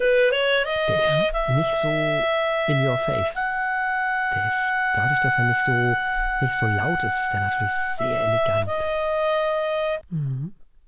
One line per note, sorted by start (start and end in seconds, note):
0.00 0.31 B4
0.31 0.65 C#5
0.65 1.31 D#5
1.32 3.32 E5
3.34 7.97 F#5
7.97 8.64 E5
8.65 9.99 D#5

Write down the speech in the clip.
Der ja. ist nicht so in your face. Der ist dadurch, dass er nicht so nicht so laut ist, ist der natürlich sehr elegant. Mhm.